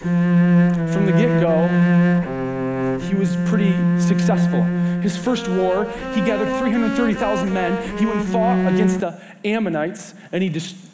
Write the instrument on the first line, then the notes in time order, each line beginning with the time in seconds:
cello
0.03 F3
0.76 E3
1.47 F3
2.25 C3
3.00 F3
5.23 A#3
6.00 C4
6.73 C#4
7.15 C4
7.47 A#3
7.90 G#3
8.25 F#3